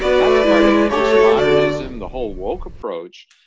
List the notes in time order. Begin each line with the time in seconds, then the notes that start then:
0.00 B3 F#4 B4 D5
0.24 A3
0.44 G#3 E4
0.89 A3 G4 A4 C#5
1.12 F#4
1.24 G4
1.34 D3 F#4 D5